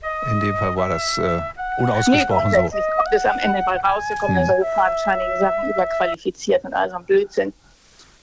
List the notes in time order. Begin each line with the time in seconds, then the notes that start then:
0.01 D#5
0.76 E5
1.56 F#5
2.30 E5
2.71 D#5
3.05 F#5
3.84 G#5
4.61 E5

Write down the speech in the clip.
In dem Fall war das äh, unausgesprochen nee, so. grundsätzlich kommt es am Ende bei raus, da kommen dann Hm. solche fadenscheinigen Sachen überqualifiziert und all so ein Blödsinn.